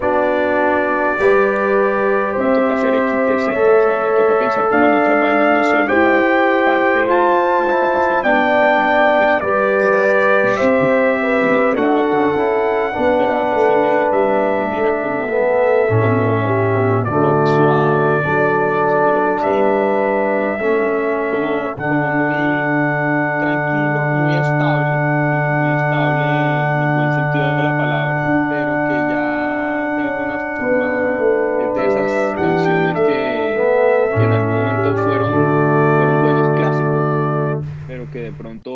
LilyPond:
<<
  \new Staff \with { instrumentName = "trumpet" } { \time 4/4 \tempo 4 = 51 d''2 e''2 | f''4 g''4 a''4 g''4 | d''4 e''4 fis''2 | e''2~ e''8 d''4.~ |
d''8 e''2 fis''4.~ | fis''1~ | fis''2. e''8 fis''16 g''16 | e''4.~ e''16 d''2~ d''16 | }
  \new Staff \with { instrumentName = "horn" } { \time 4/4 fis'4 b'4 c''4 cis''4 | d''4 c''2 d''4 | b'4 c''8 b'8 a'4 b'4~ | b'8 a'4. g'8 fis'4 a'8~ |
a'8 b'4 a'2~ a'8~ | a'1~ | a'2 b'4. g'8 | a'4. g'8 fis'2 | }
  \new Staff \with { instrumentName = "trombone" } { \time 4/4 d'4 g'2 a'4~ | a'4 g'4 f'8 e'8 d'4 | g'2 fis'8 e'8 d'4~ | d'4 b8 cis'4 a4 d'8~ |
d'4. cis'4 d'4.~ | d'1~ | d'1~ | d'8 b8 cis'4 a2 | }
  \new Staff \with { instrumentName = "tuba" } { \time 4/4 b4 g4 c'4 a4 | d'4 e'4 f'4 b4 | g4 c'4 d'8 cis'8 b8 a8 | g8 a4 a,4 d4 fis8~ |
fis8 g4 a4 d4.~ | d1 | d'4. cis'8 b8 a8 g8 e8 | a4 a,4 d2 | }
>>